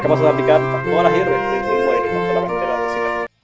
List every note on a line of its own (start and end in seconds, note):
0.00 0.83 C3
0.00 0.85 E4
0.00 0.83 G4
0.00 2.43 C5
0.83 1.23 F3
0.83 3.27 F4
0.83 1.24 A4
1.24 1.65 G3
1.24 1.62 A#4
1.62 2.06 A3
1.62 2.03 C5
2.05 2.47 F3
2.05 2.45 A4
2.47 3.27 A#3
2.47 3.27 A#4
2.47 3.27 D5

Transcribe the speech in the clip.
capaces de aplicar todas las R del, del modelo, no solamente el reciclaje.